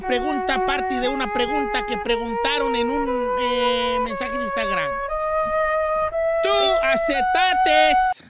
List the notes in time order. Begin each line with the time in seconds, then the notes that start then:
0.00 F#4
1.02 G#4
2.06 A#4
3.05 B4
4.08 C#5
5.08 D#5
6.11 E5
7.12 F#5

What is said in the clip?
pregunta parte de una pregunta que preguntaron en un eh, mensaje de Instagram. Tú acetates,